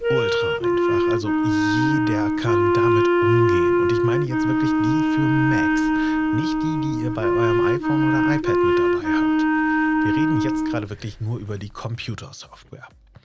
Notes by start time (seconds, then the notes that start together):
0.00 A#4
0.60 F4
1.21 D#4
2.44 F4
4.27 D#4
7.19 F4
7.79 D#4
8.42 F4
9.00 D#4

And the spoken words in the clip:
ultra einfach. Also jeder kann damit umgehen. Und ich meine jetzt wirklich die für Macs, nicht die, die ihr bei eurem iPhone oder iPad mit dabei habt. Wir reden jetzt gerade wirklich nur über die Computersoftware.